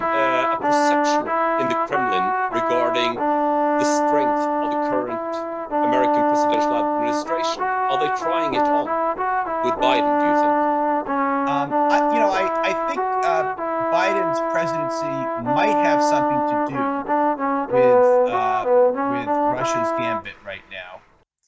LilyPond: \new Staff \with { instrumentName = "trombone" } { \time 4/4 \tempo 4 = 95 e'4 d'4 e'4 fis'4 | e'4 d'2. | e'4 d'2~ d'8 e'8 | fis'4 e'8 d'8 e'8 fis'8 e'8 d'8~ |
d'4. cis'4 d'4 e'8~ | e'8 fis'4 e'2~ e'8~ | e'8 d'2 cis'8 d'8 cis'8 | b4 fis'8 b8 cis'8 d'8 e'4 | }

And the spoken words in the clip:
uh, a perception in the Kremlin regarding the strength of the current American presidential administration? Are they trying it on with Biden? Do you think? Um, I, you know, I I think uh, Biden's presidency might have something to do with uh, with Russia's gambit right now,